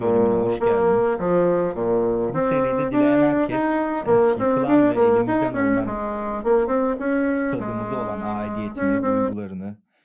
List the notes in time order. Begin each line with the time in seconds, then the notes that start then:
0.00 A#2
0.60 A#3
1.18 F3
1.74 A#2
2.33 C4
2.91 D4
3.50 D#4
4.05 A#3
4.38 C4
4.66 D4
4.95 A#3
5.27 D#4
5.53 C#4
5.85 G#3
6.43 A#3
6.66 C4
6.99 C#4
7.59 G#3
8.75 C#4
9.01 C4